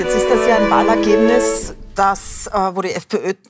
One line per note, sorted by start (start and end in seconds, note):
0.00 0.26 B3
0.00 0.53 F#4
0.00 1.06 B4
0.00 1.07 D5
0.26 0.52 A3
0.52 1.04 G#3
0.52 1.62 E4
1.06 1.61 A3
1.06 1.58 A4
1.06 1.60 C#5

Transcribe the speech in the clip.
Jetzt ist das ja ein Wahlergebnis, das, äh, wo die FPÖ